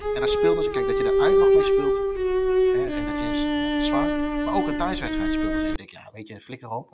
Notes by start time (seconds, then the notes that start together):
0.00 G#4
0.72 G4
2.15 F#4
2.87 D4
5.03 D#4